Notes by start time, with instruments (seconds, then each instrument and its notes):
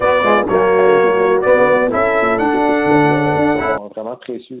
0.00 tuba B3, trombone B3, horn F#4, trumpet D5
0.23 trombone G#3, horn F4
0.47 tuba F#3, trombone A#3, horn F#4, trumpet C#5
1.41 trombone B3, tuba B3, trumpet D5
1.90 tuba C#4, trombone E4, horn A4, trumpet E5
2.37 tuba D4, trombone D4, trumpet F#5
2.84 tuba D3
3.35 tuba D4
3.59 tuba C#4, trombone E4